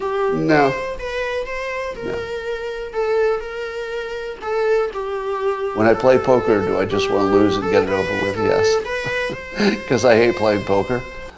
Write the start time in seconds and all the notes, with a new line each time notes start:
0.00 G4
0.49 C5
0.98 B4
1.46 C5
1.95 A#4
2.93 A4
3.40 A#4
4.41 A4
4.93 G4
5.93 A4
6.90 G4
7.62 A4
7.87 B4
8.34 A4
8.84 B4
9.33 C5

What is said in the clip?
No. No. When I play poker, do I just want to lose and get it over with? Yes. Because I hate playing poker.